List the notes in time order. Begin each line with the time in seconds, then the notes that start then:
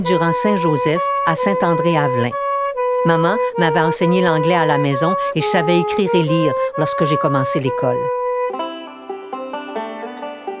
0.03 B4
0.93 C#5
1.36 B4
2.29 C#5
2.74 B4
3.51 A#4
3.98 B4
4.88 C#5
5.36 G#4
6.02 A#4
6.25 C5
6.70 C#5
7.63 B4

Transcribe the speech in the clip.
du rang Saint-Joseph à Saint-André-Avelin. Maman m'avait enseigné l'anglais à la maison et je savais écrire et lire lorsque j'ai commencé l'école.